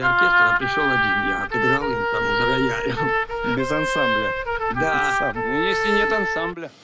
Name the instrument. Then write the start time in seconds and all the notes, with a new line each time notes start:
oboe
0.01 F4
0.60 G4
1.50 A4
1.80 A#4
2.96 A4
3.28 A#4
3.58 C5
4.45 A#4
4.59 A4
4.74 G4
5.35 A4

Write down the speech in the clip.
оркестра, а пришел один. Я отыграл им там за роялем. Без ансамбля. Да. Сам. Ну, если нет ансамбля,